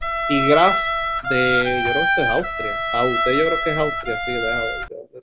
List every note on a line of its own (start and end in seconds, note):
0.01 1.22 E5
1.23 1.64 F5
1.64 2.43 G5
2.43 4.04 E5
4.04 4.85 F5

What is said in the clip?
y Graz de, yo creo que esto es Austria. usted yo creo que es Austria, sí, déjame ver.